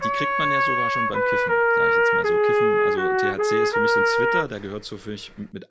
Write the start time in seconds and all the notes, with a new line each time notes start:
0.00 C#5
1.13 B4
1.49 A#4
2.23 G#4
2.97 F#4
3.38 G#4
3.72 A#4